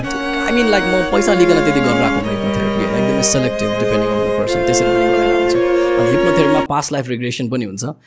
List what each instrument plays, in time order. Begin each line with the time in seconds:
0.00 cello A#3, viola C#4, violin C#5 F#5
0.57 viola D#4
1.11 cello G#3, viola F4, violin F5
1.68 viola C#4
2.22 cello G3, viola A#4, violin D#5
3.36 cello G#3, viola G#4, violin C5
4.46 cello A3, viola F4, violin F5
5.54 cello A#3, violin C#5
6.12 cello C#4, violin A#4